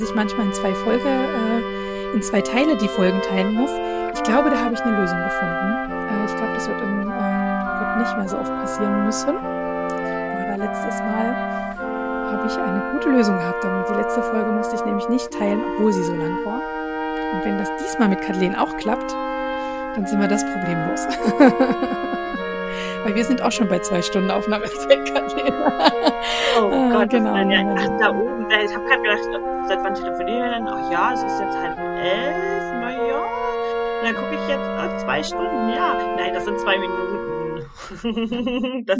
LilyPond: <<
  \new Staff \with { instrumentName = "flute" } { \time 4/4 \tempo 4 = 51 d''2 e''4 f''4 | e''4 d''2 c''4 | d''8 e''16 f''16 e''4 c''4 d''4~ | d''4 ais''4 g''2 |
gis''4 f''2 dis''4~ | dis''4 f''2 g''4 | gis''4 g''8 f''8 g''4 f''4~ | f''4 e''4 f''4 cis''4 | }
  \new Staff \with { instrumentName = "oboe" } { \time 4/4 b'2 c''4. d''8 | g'4 a'4 g'8 f'8 e'4 | a'4 g'4 f'2~ | f'4 ais'2. |
c''4 gis'4 cis''2 | c''4 cis''2 c''4~ | c''2~ c''8 ais'8 gis'4 | cis''2 c''4 ais'4 | }
  \new Staff \with { instrumentName = "clarinet" } { \time 4/4 g'2. f'8 d'8 | c'2 b4 c'4~ | c'4 ais4 c'4 ais4~ | ais4 f'8 d'8 dis'2~ |
dis'4 cis'8 dis'8 f'4 ais'4 | gis'2 ais'4 e'4 | f'2 e'4 f'4 | ais'2 f'2 | }
  \new Staff \with { instrumentName = "bassoon" } { \time 4/4 g2 c'8 ais8 a8 b8 | c'4 f4 g4 c4 | f4 g4 a4 ais4~ | ais4 d'8 ais8 dis'2 |
c'4 cis'8 c'8 ais8 gis8 fis4 | gis4 cis'8 c'8 ais4 c'8 ais8 | gis8 ais8 c'4 c4 f4 | ais4 g4 a4 ais4 | }
>>